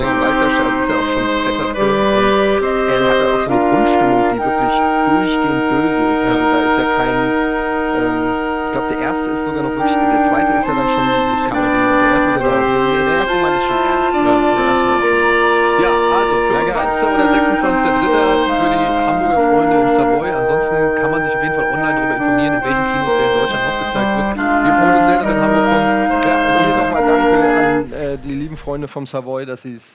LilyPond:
<<
  \new Staff \with { instrumentName = "flute" } { \time 4/4 \tempo 4 = 69 c''2 d''4 dis''4 | f''4 g''4 fis''2~ | fis''2.~ fis''16 g''8.~ | g''16 a''4 g''2 a''8.~ |
a''4~ a''16 ais''2 g''8.~ | g''4~ g''16 f''2 g''8.~ | g''1 | f''4 dis''8 f''2~ f''8 | }
  \new Staff \with { instrumentName = "oboe" } { \time 4/4 g'4 c''4 b'4 c''4 | ais'1~ | ais'1~ | ais'16 c''4 d''4 c''4.~ c''16~ |
c''16 d''2. ais'8.~ | ais'16 c''2 ais'4.~ ais'16~ | ais'2 c''2 | f'4 ais'4 c''4 ais'8 gis'8 | }
  \new Staff \with { instrumentName = "clarinet" } { \time 4/4 dis'2 g'2 | f'4 dis'2.~ | dis'1~ | dis'4~ dis'16 d'4 g'4 f'8.~ |
f'2.~ f'16 dis'8.~ | dis'2~ dis'16 d'4 dis'8.~ | dis'1 | d'4 dis'2 d'4 | }
  \new Staff \with { instrumentName = "bassoon" } { \time 4/4 c'4 gis4 g4 c'4 | d'4 dis'2.~ | dis'2.~ dis'16 d'8.~ | d'16 c'4 b4 c'4 f'8 e'16~ |
e'16 d'8 c'8 ais2 dis'8 d'16~ | d'16 c'8 ais8 gis4 ais4 dis8.~ | dis4 dis'8 d'8 c'8 ais8 gis8 g8 | gis8 f8 g4 gis4 ais4 | }
>>